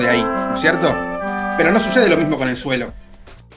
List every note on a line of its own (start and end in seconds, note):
0.00 0.33 A3
0.00 1.20 C4
0.00 0.59 E4
0.00 0.61 C5
0.33 0.62 G3
0.60 1.21 F3
0.60 1.19 A4
0.60 1.80 D5
1.19 1.80 G3
1.19 1.76 B3
1.19 2.37 G4
1.76 2.41 C3
1.76 2.36 G3
1.76 2.39 E5